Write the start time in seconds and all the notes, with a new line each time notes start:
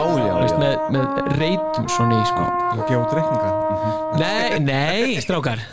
0.00 D#4
0.92 C#4
1.38 D#4
1.84 F4
2.79 D#4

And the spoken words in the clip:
já, Þú veist, já. með, með reytum svona í sko. Til að gefa út reikninga? Nei, nei, strákar.